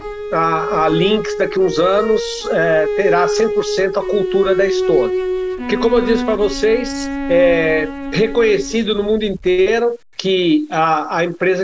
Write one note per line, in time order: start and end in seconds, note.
0.00 1.60 G#4
1.61 2.41 A#4
2.41 4.01 G#4
4.01 5.58 F#4
5.58 6.38 B3
6.39 8.79 C#4